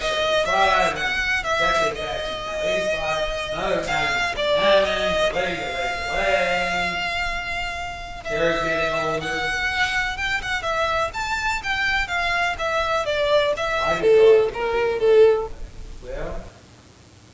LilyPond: \new Staff \with { instrumentName = "violin" } { \time 4/4 \tempo 4 = 124 dis''4 e''4 fis''4 e''4 | dis''1 | f''4 d''4 dis''4 f''4~ | f''1~ |
f''4 e''2 fis''4~ | fis''4 g''8 fis''8 e''4 a''4 | g''4 f''4 e''4 d''4 | e''4 a'4 ais'4 a'4 | }